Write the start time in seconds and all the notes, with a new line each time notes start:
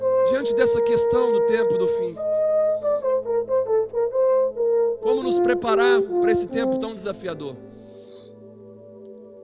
0.00 C5
0.40 A#4
2.16 D#5
2.81 D5
3.01 C5
3.25 A#4
3.47 C5
3.66 A4
3.92 A#4
4.11 C5
4.56 A#4
5.01 A4
5.21 F4
5.66 G4
6.08 F4
6.49 C4